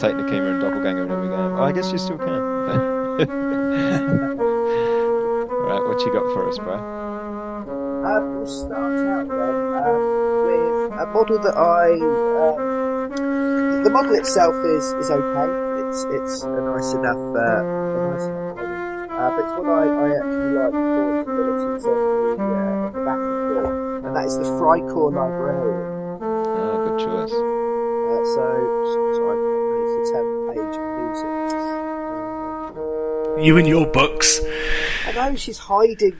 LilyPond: \new Staff \with { instrumentName = "bassoon" } { \time 4/4 \tempo 4 = 55 cis'4 fis4 c'4 cis'4 | ais4 b4 gis4 cis4 | cis'8 c'8 ais4 gis4 ais8 c'8 | cis'4 c'2 c4 |
f4 f'8 e'8 d'8 cis'8 d'8 c'8 | ais8 g8 c'4 c4 f4 | a4 ais2. | dis'2 dis2 | }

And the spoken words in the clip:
take Nekima and Doppelganger in every game. Oh, I guess you still can. All right, what you got for us, bro? Um, we'll start out then um, with a model that I. Um, the model itself is is okay. It's it's a nice enough uh, a nice enough model, uh, but it's one I, I actually like for its abilities on the uh, on the battlefield, and that is the Freikorps Librarian. Ah, good choice. Uh, so just so I, I managed to turn the page and lose it. Um, You and your books. I know she's hiding